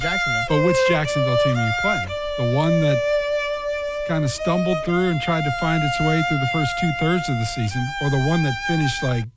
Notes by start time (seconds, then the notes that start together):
0.00 F5
0.48 C5
1.04 D5
1.55 F5
2.08 D5
4.37 D#5
4.88 F5
7.70 G5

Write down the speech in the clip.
Jacksonville. but which Jacksonville team are you playing? The one that kind of stumbled through and tried to find its way through the first two thirds of the season, or the one that finished like